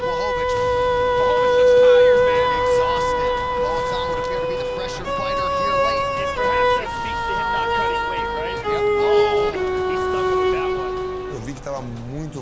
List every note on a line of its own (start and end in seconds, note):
0.00 5.00 B4
5.04 6.36 C#5
6.36 6.81 B4
6.84 8.63 A#4
8.63 9.54 G#4
9.55 11.36 F#4